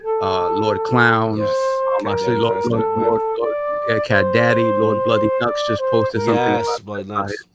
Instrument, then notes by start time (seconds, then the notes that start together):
saxophone
0.00 A4
1.36 C5
2.02 A#4
2.71 A4
3.39 D5
4.08 C5
5.44 D5
5.78 C5
6.12 A#4